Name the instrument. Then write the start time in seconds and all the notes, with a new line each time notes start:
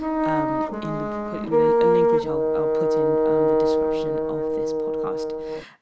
bassoon
0.00 D#4
0.71 G#3
1.50 A#3
2.22 D#3